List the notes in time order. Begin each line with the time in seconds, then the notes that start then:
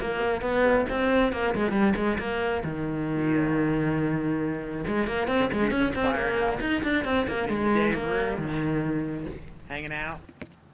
0.00 A#3
0.41 B3
0.89 C4
1.32 A#3
1.55 G#3
1.71 G3
1.95 G#3
2.18 A#3
2.64 D#3
4.87 G#3
5.07 A#3
5.27 C4
5.52 G#3
5.70 C#4
5.95 C4
6.15 A#3
6.60 D#4
6.83 D4
7.04 C4
7.27 A#3
7.48 G#3
7.93 A#3
8.37 D#3